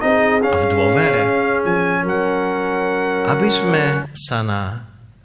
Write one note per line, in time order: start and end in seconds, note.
0.00 0.43 C4
0.00 0.41 D#4
0.00 2.02 G#4
0.00 0.41 D#5
0.42 4.05 C#4
0.42 1.65 C#4
0.42 1.64 F5
1.64 2.04 F3
1.64 2.05 G#5
2.02 4.05 F#3
2.02 4.05 A#4
2.02 4.05 F#5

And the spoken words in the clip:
a v dôvere? aby sme sa na